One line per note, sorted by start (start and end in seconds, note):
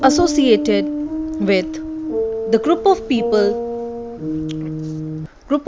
0.00 1.05 D4
1.05 2.10 D#4
2.10 3.15 A3
3.16 4.18 A#3
4.18 5.23 D#3